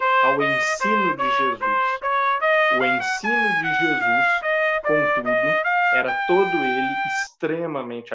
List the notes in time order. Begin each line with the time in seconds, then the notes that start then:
0.00 C5
0.39 D#5
0.80 C5
1.17 C#5
1.60 C5
2.02 C#5
2.40 D#5
2.80 F5
3.00 F#5
3.23 G#5
3.63 F#5
4.01 F5
4.42 D#5
4.83 D5
5.24 D#5
5.64 F5
6.06 G5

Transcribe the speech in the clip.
ao ensino de Jesus. O ensino de Jesus, contudo, era todo ele extremamente